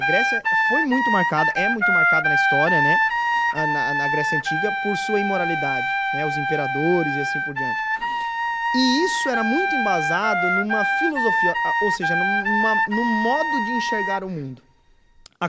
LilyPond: \new Staff \with { instrumentName = "trumpet" } { \time 4/4 \tempo 4 = 135 g''4 a''4 ais''4 a''8 g''8 | f''4 g''4 a''4 ais''4 | a''2 g''2~ | g''1~ |
g''4 a''4 ais''2~ | ais''4 g''2 f''4 | g''4 a''4 ais''4 g''4 | a''4 ais''2. | }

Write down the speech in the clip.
Grécia foi muito marcada, é muito marcada na história, né? Na, na Grécia Antiga, por sua imoralidade, né? os imperadores e assim por diante. E isso era muito embasado numa filosofia, ou seja, numa, num modo de enxergar o mundo. A